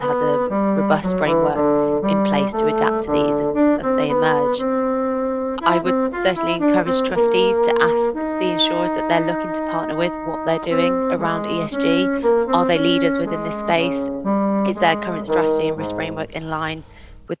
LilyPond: \new Staff \with { instrumentName = "bassoon" } { \time 4/4 \tempo 4 = 118 b4 g4 fis8 e8 d4 | g4 a4 d4 d'8 c'8 | b4 c'2 e'8 c'8 | f'8 e'8 d'8 c'8 ais2 |
dis'1~ | dis'4 c'4 gis4 cis'4 | ais8 c'8 cis'4 gis4 cis4 | g4 gis4 dis4 gis,4 | }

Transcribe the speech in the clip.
has a robust framework in place to adapt to these as, as they emerge. I would certainly encourage trustees to ask the insurers that they're looking to partner with what they're doing around ESG. Are they leaders within this space? Is their current strategy and risk framework in line with